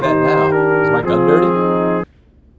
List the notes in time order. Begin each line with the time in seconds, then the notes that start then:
0.00 D#3 D#4 G4 C5
0.51 D4 A#4
1.02 F3 C4 F4 G#4
1.53 D#4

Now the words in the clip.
that now? Is my gun dirty?